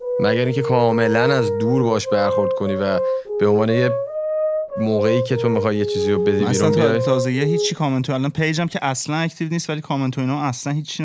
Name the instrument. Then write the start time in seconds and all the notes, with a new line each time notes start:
horn
0.00 B4
0.41 A#4
2.03 C5
2.62 C#5
2.83 C5
3.25 G#4
3.65 C#5
4.06 D#5
4.68 C#5
4.89 C5
5.29 A#4
5.70 G#4
6.50 A#4
6.91 C5
7.34 G#4